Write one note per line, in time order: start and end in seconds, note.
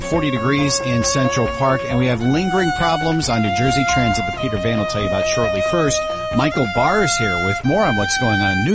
0.00 2.19 C#5
2.19 3.28 F#5
3.28 4.36 F5
4.36 6.51 D#5
6.51 7.60 F5
7.64 8.68 G5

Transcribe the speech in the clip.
40 degrees in Central Park, and we have lingering problems on New Jersey Transit that Peter Van will tell you about shortly. First, Michael Barr is here with more on what's going on in New